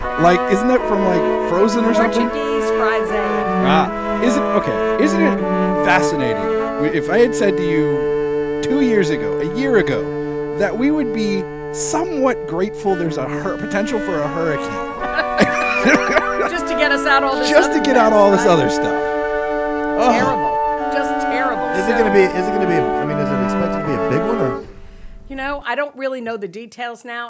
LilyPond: <<
  \new Staff \with { instrumentName = "flute" } { \time 4/4 \tempo 4 = 78 dis''4 b'2 cis''4 | d''4 e''8 d''8 cis''4 d''4 | e''4 fis''2.~ | fis''1~ |
fis''2.~ fis''8 d''8~ | d''4. e''4 fis''4.~ | fis''2 a''4 fis''4 | g''4 fis''4 e''2 | }
  \new Staff \with { instrumentName = "viola" } { \time 4/4 b'4 fis'4 b'4 a'4~ | a'4 b'4 a'2~ | a'1~ | a'1~ |
a'2 b'8 cis''4 b'8~ | b'4. a'2~ a'8~ | a'1 | b'4 fis'4 b'4 a'8 g'8 | }
  \new Staff \with { instrumentName = "trombone" } { \time 4/4 fis'4 dis'4 e'2 | fis'4 e'2 d'4~ | d'8 cis'8 d'2.~ | d'1~ |
d'2~ d'8 cis'4 fis'8~ | fis'8 g'4 e'4 d'4.~ | d'1~ | d'2. cis'4 | }
  \new Staff \with { instrumentName = "cello" } { \time 4/4 b4 a4 gis4 a4 | gis8 fis8 gis4 a8 g8 fis8 d8 | a4 d2.~ | d1~ |
d8. d'16 d8 d'4 ais4 b8~ | b4. cis'4 d'4.~ | d'2. cis'4 | b4 a4 g4 a4 | }
>>